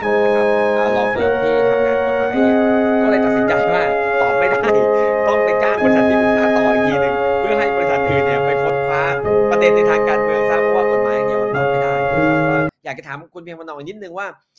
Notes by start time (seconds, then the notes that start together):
0.00 G#3 D#4 C5 G#5
1.14 A#3 A#4 C#5 F#5
2.31 C4 G#4 D#5
3.45 C#4 F5
4.04 C#5
4.62 G#3 C5 D#5
5.77 C4 D#5 G#5
6.90 C#4 C#5 F5
8.08 C#3
9.24 G#3 C5 D#5
11.51 C#3 C#5 F5
12.13 D#3